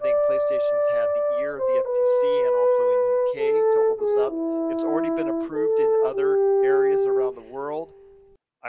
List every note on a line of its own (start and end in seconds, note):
0.00 1.53 D5
1.57 1.85 C5
1.85 3.36 B4
3.36 3.98 A4
3.98 4.27 G#4
4.27 5.50 E4
5.52 6.12 A4
6.12 7.35 G4